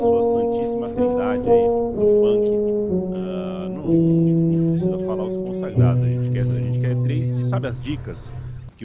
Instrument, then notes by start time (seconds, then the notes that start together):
tuba
0.00 A#3
0.96 B3
1.45 A#3
1.96 G#3
2.88 F#3
3.84 E3
4.79 F#3
5.76 B2